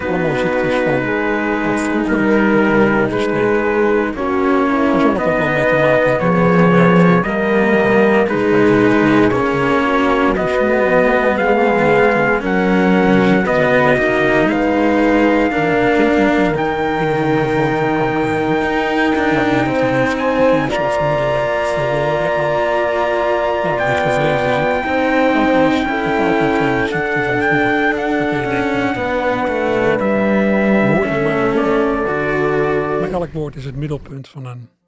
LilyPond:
<<
  \new Staff \with { instrumentName = "trumpet" } { \time 4/4 \tempo 4 = 58 b'2 ais'4 b'4 | cis''4 dis''4 cis''4 dis''4 | b'4 cis''4 dis''4 f''4 | fis''4 dis''4 f''2 |
g''2.~ g''8 gis''8 | ais''2. g''4~ | g''2 fis''8 g''8 fis''4~ | fis''4 e''4. d''4. | }
  \new Staff \with { instrumentName = "horn" } { \time 4/4 fis'4 gis'4 ais'4 gis'4 | fis'8 e'8 dis'4 gis'4 ais'4 | gis'4. fis'4. gis'4 | ais'4 fis'4 b'4 ais'4~ |
ais'2. c''4 | d''1 | c''4 a'2. | b'2 a'2 | }
  \new Staff \with { instrumentName = "cello" } { \time 4/4 dis'1 | cis'4 b2 ais4 | dis'4 cis'4 b2 | cis'4 b8 dis'4. d'4 |
dis'1 | f'1 | dis'4 e'4 d'2~ | d'2 cis'4 fis'4 | }
  \new Staff \with { instrumentName = "cello" } { \time 4/4 b4 gis4 g4 gis4 | ais4 b4 f4 g4 | gis4 ais4 b4 gis4 | fis4 b8 ais8 gis4 ais4 |
dis2 dis'8 d'8 c'4 | ais2. b4 | c'4 cis'4 d'4. cis'8 | b8 a8 g4 a4 d4 | }
>>